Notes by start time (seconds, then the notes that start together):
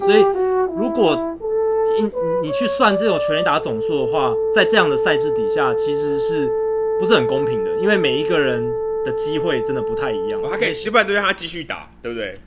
0.00 G4
0.34 F#4
0.67 E4
1.40 A4
2.12 B4
2.46 C#5
2.85 D5
3.57 A4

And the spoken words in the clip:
所以如果你你去算这种全垒打总数的话，在这样的赛制底下，其实是不是很公平的？因为每一个人。的机会真的不太一样，他可以，要不然就让他继续打，对不对？